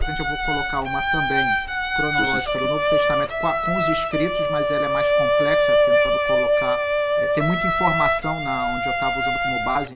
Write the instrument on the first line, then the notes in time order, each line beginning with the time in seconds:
violin
0.01 F#5
0.84 G5
1.67 F#5
2.46 D5
3.29 E5
4.11 D5
7.39 E5
8.22 F5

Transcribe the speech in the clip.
frente, eu vou colocar uma também cronológica do Novo Testamento com, a, com, os escritos, mas ela é mais complexa, tentando colocar. É, tem muita informação na onde eu estava usando como base,